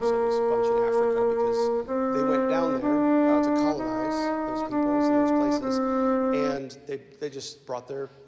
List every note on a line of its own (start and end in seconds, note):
0.00 1.84 A#3
1.87 2.80 C4
2.80 3.74 D4
3.77 4.70 D#4
4.70 5.60 D4
5.60 6.54 C4